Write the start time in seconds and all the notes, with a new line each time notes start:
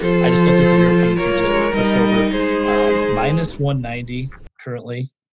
0.00 F3 F4 A4 C5
1.15 A#3 A#4 C#5
1.43 G#3
1.71 G3 D#4 D#5
2.31 G#3 G#4 C5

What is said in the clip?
I just don't think the European team is going to be a pushover. Um, minus one ninety currently,